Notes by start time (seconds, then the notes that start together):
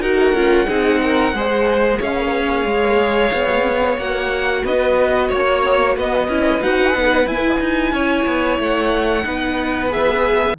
0.00 D#4 F#4 A#4 F#5
0.33 C#4 F4
0.67 C4 D#4 G#4
1.02 A#4
1.33 G#3 G#4 C5
1.98 C#4 C#5 F5
2.65 G#3
3.32 B3
3.97 A#3 F#4 F#5
4.64 B3 B4 D#5
5.28 A#3 C#5
5.96 B3 B4 D#5
6.28 C#4 E4
6.61 D#4 F#4 F#5
6.94 B3 D#4
7.26 E4 G#5
7.60 D#4
7.92 C#4 C#5
8.25 B3
8.59 A3 F#5
9.23 B3 D#4 B4
9.89 G#4 E5